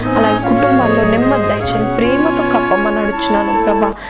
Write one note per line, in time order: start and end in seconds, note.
0.00 0.40 C4
0.00 0.40 D#4
0.00 0.41 D#5
0.00 0.43 G#5
0.40 0.77 C#4
0.40 0.60 F4
0.40 1.20 C#5
0.40 0.80 F5
0.60 0.80 F#4
0.77 0.97 F3
0.77 2.00 G#4
0.77 1.60 D#5
1.02 1.21 F#3
1.20 1.61 G#3
1.20 1.60 C5
1.60 3.51 C#4
1.60 3.91 C#5
1.60 1.80 F5
1.80 2.00 F#5
2.00 3.11 F4
2.00 3.10 G#5
3.10 3.93 E4
3.10 3.91 A5
3.51 3.92 A3